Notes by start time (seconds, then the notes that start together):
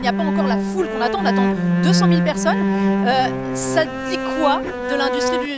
0.01 G3
0.81 A3
1.18 G3
1.55 F3
2.31 G3
3.09 C3
3.85 C4
4.69 B3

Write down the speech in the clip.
n'y a pas encore la foule qu'on attend, on attend 200 000 personnes. Euh, ça dit quoi de l'industrie du,